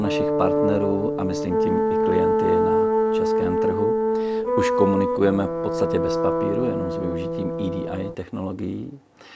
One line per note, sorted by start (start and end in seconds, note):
0.00 1.48 D3
1.48 4.43 A3
4.43 5.18 B3
5.21 8.15 E3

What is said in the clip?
našich partnerů, a myslím tím i klienty na českém trhu, už komunikujeme v podstatě bez papíru, jenom s využitím EDI technologií,